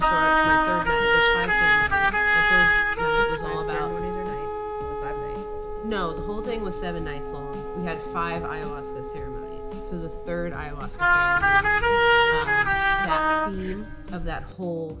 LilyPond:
\new Staff \with { instrumentName = "oboe" } { \time 4/4 \tempo 4 = 142 dis'2 ais'4. gis'8~ | gis'8 g'8 gis'2 ais'4 | gis'1~ | gis'1~ |
gis'1~ | gis'1~ | gis'2 f'4 g'8 gis'8 | ais'4. gis'8 g'4 dis'4 | }